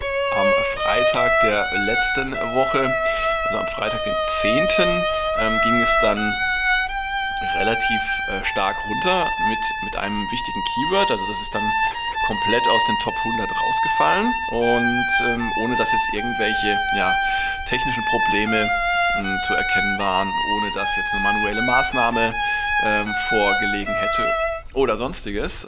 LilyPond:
\new Staff \with { instrumentName = "violin" } { \time 4/4 \tempo 4 = 78 cis''4 dis''8 e''8 fis''4 e''4~ | e''4 dis''2 e''4 | fis''4 g''2 a''4~ | a''4 ais''2 a''8 ais''16 a''16 |
ais''4 a''2 g''4 | a''4 g''2 a''4 | f''4 fis''4 ais''4 gis''4 | fis''8 gis''16 a''16 gis''4 fis''4 e''4 | }